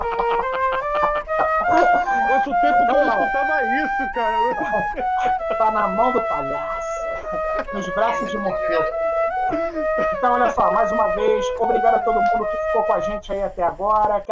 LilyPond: \new Staff \with { instrumentName = "flute" } { \time 4/4 \tempo 4 = 145 ais'4 c''4 d''4 dis''4 | f''4 g''4 f''4 g''4~ | g''2 ais''4 gis''4 | fis''4 e''2.~ |
e''4. dis''4 cis''4.~ | cis''8 dis''4 e''4 fis''8 e''8 dis''8~ | dis''8 cis''4 dis''4. b'4 | fis''4 f''4 dis''2 | }